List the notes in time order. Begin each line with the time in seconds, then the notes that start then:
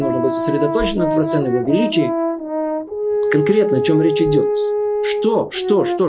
0.00 E4
0.96 D#4
1.20 E4
1.41 F#4
1.67 D#4
1.91 E4
2.38 D#4
2.87 G#4
5.53 F#4
5.76 F4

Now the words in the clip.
нужно быть сосредоточенным на Творце, на его величии. Конкретно о чем речь идет? Что, что, что,